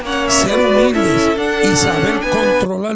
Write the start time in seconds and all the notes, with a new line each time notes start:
0.00 A#3 C#4 C#5 F#5
0.27 E5
0.46 B3 F#4 B4 D5
0.93 C#4 E4 A4 E5
1.35 D4 F#5
1.78 C#4
2.20 B3 B4 G#5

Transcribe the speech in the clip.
ser humildes y saber controlar